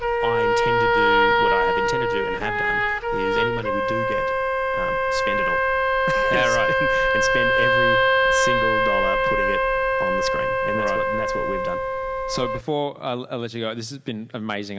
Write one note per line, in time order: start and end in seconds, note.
0.00 2.40 A#4
2.41 3.01 G#4
3.02 3.62 A#4
3.63 12.61 C5